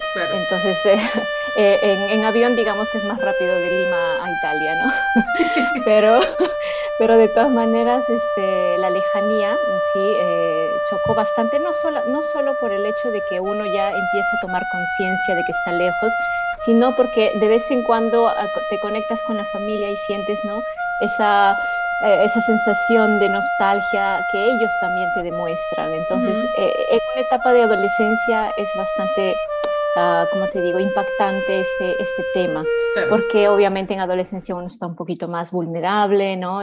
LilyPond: \new Staff \with { instrumentName = "clarinet" } { \time 4/4 \tempo 4 = 57 dis''4 d''2 c''4 | g''4 f''8 dis''8 d''2~ | d''1~ | d''8. dis''8 f''8 fis''4 f''4 dis''16~ |
dis''2.~ dis''8. f''16~ | f''1 | dis''2 f''4 dis''4 | d''4 c''2 ais'4 | }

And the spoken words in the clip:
Entonces, eh, en, avión digamos que es más rápido de Lima a Italia, ¿no? pero, pero de todas maneras, este, la lejanía sí eh, chocó bastante, no solo, no solo por el hecho de que uno ya empieza a tomar conciencia de que está lejos, sino porque de vez en cuando ah, te conectas con la familia y sientes, ¿no? Esa, eh, esa sensación de nostalgia que ellos también te demuestran. Entonces, eh, en una etapa de adolescencia es bastante uh, como te digo, impactante este, este tema, porque obviamente en adolescencia uno está un poquito más vulnerable, ¿no?